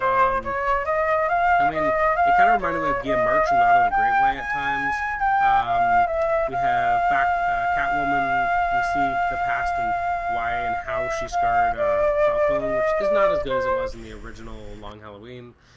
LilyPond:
\new Staff \with { instrumentName = "flute" } { \time 4/4 \tempo 4 = 138 c''4 cis''4 dis''4 f''4 | dis''4 f''4 cis''4 dis''4 | f''4 g''4 gis''2 | g''4 f''4 e''4 f''4~ |
f''1~ | f''1~ | f''4 e''4 f''4 d''4~ | d''4 dis''4 d''4 c''4 | }